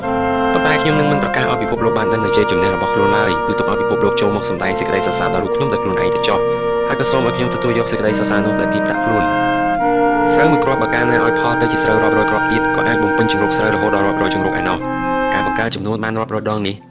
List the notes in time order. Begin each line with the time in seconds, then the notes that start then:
0.00 A3 C4 C5 F5
0.85 G3 F4
1.33 A3
1.75 A#3 A#4 D5
4.56 A3 C5 F5
5.43 A#3 A#4 D5
7.18 F3
8.05 G3 D#4 D#5
8.91 G#3 C5 F5
9.78 A#3 D4 A#4
10.64 D#3 D#4 G5
13.92 D#4
14.79 C4 C5 G#5